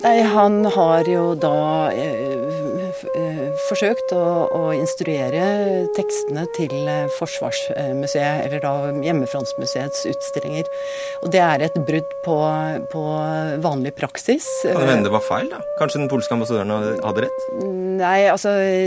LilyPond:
\new Staff \with { instrumentName = "horn" } { \time 4/4 \tempo 4 = 108 gis'4 ais'4. c''8 cis''4~ | cis''4. c''8 cis''4 c''4~ | c''4 cis''4 gis'4. ais'8 | c''4 cis''2.~ |
cis''1~ | cis''1~ | cis''2 c''2 | d''2 c''2 | }